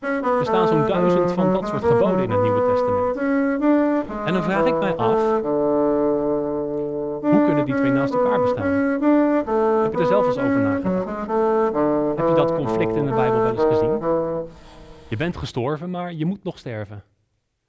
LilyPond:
\new Staff \with { instrumentName = "bassoon" } { \time 4/4 \tempo 4 = 133 cis'8 b8 a4 f4 fis8 gis8 | ais8 fis8 b2 cis'4 | d'4 gis4 e4 a4 | d1 |
d'4 cis'4 b4 cis'4 | d'4 a4 b4 cis'4 | fis8 gis8 a4 d4 e4 | a,4 a4 dis4 e4 | }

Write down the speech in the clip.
Er staan zo'n duizend van dat soort geboden in het Nieuwe Testament. En dan vraag ik mij af, hoe kunnen die twee naast elkaar bestaan? Heb je er zelf eens over nagedacht? Heb je dat conflict in de Bijbel wel eens gezien? Je bent gestorven, maar je moet nog sterven.